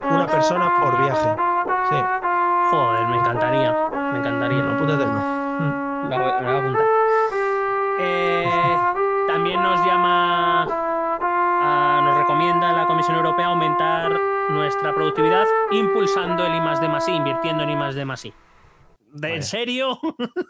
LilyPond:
\new Staff \with { instrumentName = "trombone" } { \time 4/4 \tempo 4 = 107 cis'8 dis'8 f'4 dis'8 f'8 fis'4 | f'2 dis'4 cis'4~ | cis'2. fis'8 g'8 | a'4 g'2 f'4 |
g'4 f'2 e'4 | f'1~ | f'4 g'2 a'4 | g'4 e'2. | }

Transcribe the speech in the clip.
Una persona por viaje. Sí. Joder, me encantaría. Me encantaría. No, apúntatelo. Mm. Lo, voy a apuntar. Eh, también nos llama nos recomienda la Comisión Europea aumentar nuestra productividad impulsando el I más D invirtiendo en I más D ¿De, ¿En serio?